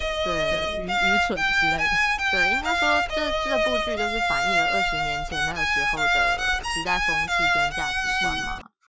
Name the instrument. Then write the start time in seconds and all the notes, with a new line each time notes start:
violin
0.00 D#5
0.88 F5
1.36 G5
1.77 G#5
2.18 G5
2.64 F5
3.09 D#5
3.97 F5
5.31 F#5
5.55 G#5
5.96 F5
6.38 F#5
6.63 A#5
6.85 G#5
7.27 F5
7.70 F#5